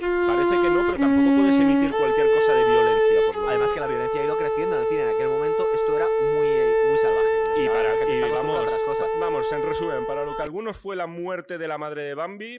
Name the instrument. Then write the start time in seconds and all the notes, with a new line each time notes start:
violin
0.00 F4
0.96 C#4
1.91 A4
3.33 G#4
3.78 A4